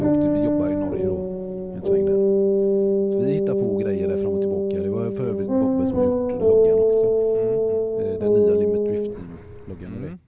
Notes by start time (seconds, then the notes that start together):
0.00 D4
0.92 F#3
1.84 G3
5.48 C4
5.93 B3
6.39 A3
8.19 G#3